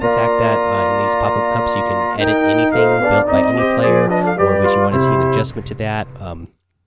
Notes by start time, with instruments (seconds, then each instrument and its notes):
0.00 tuba A#3, trombone F4, horn D5, trumpet A#5
2.18 tuba D#4, trombone D#4, horn A#4, trumpet G5
2.71 tuba A3, horn C5, trumpet F5
2.98 tuba B3, trombone D4, horn D5
3.25 tuba C4, trombone D#4, trumpet D#5
3.56 trombone G4, horn C5
3.81 tuba F3, trombone G#4, trumpet D5
4.08 trombone D4, horn B4, trumpet D#5
4.23 horn A4, trumpet F5
4.36 tuba G3, trombone G4, horn B4, trumpet D5
4.63 trombone F4
4.90 tuba C3, trombone E4, horn G4, trumpet C5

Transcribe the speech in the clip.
the fact that uh, in these pop up cups you can edit anything built by any player, or would you want to see an adjustment to that? Um,